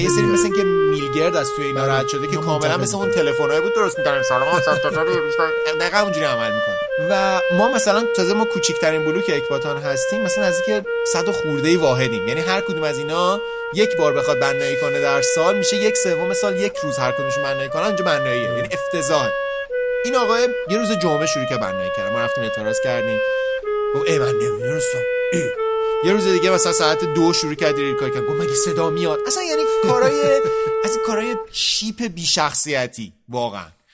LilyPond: \new Staff \with { instrumentName = "clarinet" } { \time 4/4 \tempo 4 = 61 f'8 g'8 gis'2 ais'4 | c''4 ais'4 d''4 c''4 | ais'2 c''4 ais'4~ | ais'2 b'2~ |
b'4 cis''4 d''4 cis''4 | b'4 dis''4 cis''4 c''4 | gis'4 b'4 a'2 | gis'2 a'2 | }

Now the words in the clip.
یه سری. مثل اینکه میلگرد از توی اینا بله. رد شده که کاملا مثل اون می‌کنن. تلفن‌های بود درست می‌کنن سلام چطوری بیشتر دقیقاً اونجوری عمل می‌کنه و ما مثلا تازه ما کوچیک‌ترین بلوک اکباتان هستیم مثلا نزدیک 100 و خورده واحدیم. یعنی هر کدوم از اینا یک بار بخواد بنایی کنه در سال میشه یک سوم سال یک روز هر کدومشون بنایی کنن اونجا بناییه. یعنی افتضاحه این آقای یه روز جمعه شروع که بنایی کردن. ما رفتیم اعتراض کردیم. گفت ای من نمی‌دونستم. یه روز دیگه مثلا ساعت دو شروع کرد ریل کار کردن گفت مگه صدا میاد؟ اصلا یعنی کارای از این کارای چیپ بی شخصیتی واقعا.